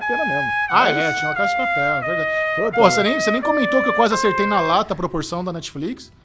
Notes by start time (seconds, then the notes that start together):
0.00 G#5
0.68 F#5
1.35 F5
2.01 D#5
2.72 F5
3.05 D#5
3.42 D5
4.10 C5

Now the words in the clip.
pena mesmo. Ah, mas... é, tinha La Casa de Papel, é verdade. Pô, Pô você, nem, você nem comentou que eu quase acertei na lata a proporção da Netflix.